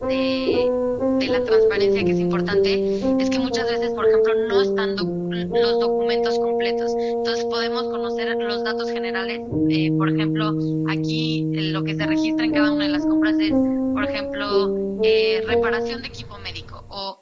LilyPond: \new Staff \with { instrumentName = "tuba" } { \time 4/4 \tempo 4 = 120 c'4 b4 c'8 b8 a8 g8 | f4 g4 c'4 ais4 | a4 g4 f4 ais4~ | ais1~ |
ais2. dis4~ | dis1 | dis'4 d'4 dis'4 c'4 | cis'4 g4 a4 ais4 | }